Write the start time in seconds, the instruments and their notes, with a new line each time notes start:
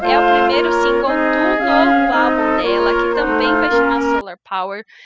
0.00 bassoon A3, clarinet F4, oboe C5, flute F5
0.51 bassoon A#3, oboe A#4, flute C#5
1.04 bassoon C4, clarinet D#4, oboe G#4, flute D#5
1.57 clarinet C#4, bassoon C#4, flute F5
2.10 bassoon C4, clarinet D#4, flute D#5
2.37 oboe A4
2.62 bassoon A#3, clarinet F4, oboe A#4, flute C#5
3.13 clarinet D#4, oboe F#4, flute C5
3.26 bassoon A3
3.42 oboe F4
3.69 bassoon A#3, clarinet C#4, flute A#4
3.96 oboe A#4